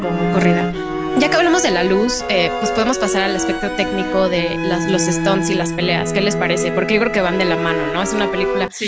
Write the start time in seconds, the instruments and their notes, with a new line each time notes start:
0.00 cello F3, viola D4, violin G#4 F5
0.72 cello D#3, viola D#4, violin F#4 F#5
1.44 cello B3, violin B4
2.17 viola G#4, violin C#5 F5
2.90 cello A#3, viola F#4, violin F#5
3.25 viola E4
3.61 cello B3, viola D#4, violin B4
4.34 cello E3, viola E4, violin G#5
5.78 viola B3, violin G#4 E5
7.22 cello E4, viola G#4, violin B4
7.59 cello D#4
7.96 cello C#4, viola G4, violin A#4
8.33 cello B3, violin B4